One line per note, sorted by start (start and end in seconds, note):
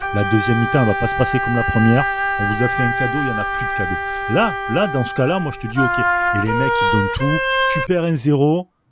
0.00 5.73 G4
5.75 6.45 F4
6.46 7.16 A#4
7.19 7.87 C5